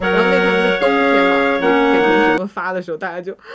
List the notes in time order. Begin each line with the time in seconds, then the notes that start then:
0.00 F#3 A#4 C#5 F#5
0.80 C#4 G#4 F5
1.61 A#3 C#4 F#5
2.01 D#4